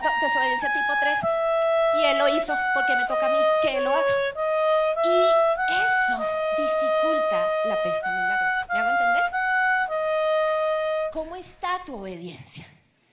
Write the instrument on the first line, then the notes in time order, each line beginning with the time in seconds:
clarinet
0.00 A#5
0.60 G#5
1.21 E5
2.47 F#5
3.08 D#5
3.71 C#5
4.34 D#5
4.95 E5
5.56 F#5
6.17 D#5
8.02 F#5
8.68 F5
9.31 F#5
9.88 D#5